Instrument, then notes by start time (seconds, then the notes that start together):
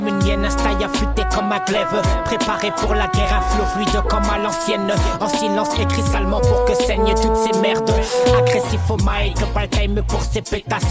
trombone
0.00 C#4
1.15 F#4
1.75 E4
2.89 F#4
4.07 E4
5.21 D4
5.78 C#4
6.35 B3
6.93 A3
8.08 B3